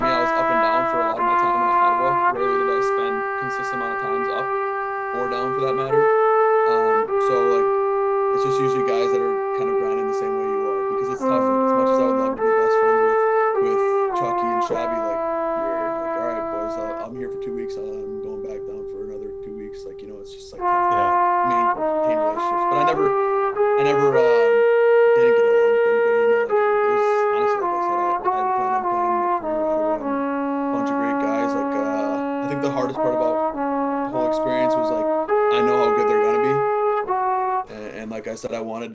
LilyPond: \new Staff \with { instrumentName = "trombone" } { \time 4/4 \tempo 4 = 51 e'4 f'4 g'2~ | g'4 a'4 g'2~ | g'4. c'4 a'4 g'8 | f'8 e'2 g'4.~ |
g'4. f'4 dis'8 f'8 g'8 | gis'8 ais'2 gis'4 f'8 | fis'8 f'8 dis'8 cis'2~ cis'8 | dis'8 cis'8 dis'4 gis'4. fis'8 | }